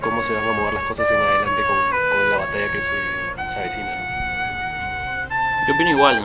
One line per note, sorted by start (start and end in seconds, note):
0.01 0.97 C#5
0.97 1.45 D5
1.45 1.92 C#5
1.92 2.38 B4
2.38 3.34 C#5
3.37 5.29 F#5
5.29 5.96 A5
5.96 6.20 G5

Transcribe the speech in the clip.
cómo se van a mover las cosas en adelante con, la batalla que se, se avecina. ¿no? Yo opino igual,